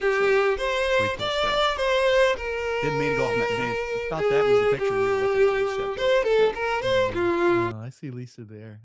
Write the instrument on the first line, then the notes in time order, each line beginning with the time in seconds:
violin
0.01 G4
0.57 C5
1.19 D5
1.76 C5
2.36 A#4
4.17 G#4
4.78 G4
5.97 C5
6.23 A4
6.54 A#4
6.82 C5
7.14 F4